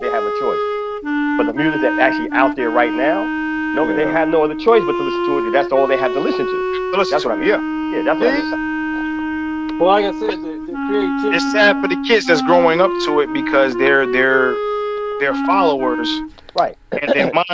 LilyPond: \new Staff \with { instrumentName = "clarinet" } { \time 4/4 \tempo 4 = 118 gis'2 d'4 dis'4~ | dis'8 d'8 dis'2.~ | dis'4~ dis'16 f'2 fis'8.~ | fis'2~ fis'16 dis'4.~ dis'16~ |
dis'1~ | dis'4 cis'2. | c'4 f'4 dis'4 f'8 fis'8 | gis'2 cis'4 dis'4 | }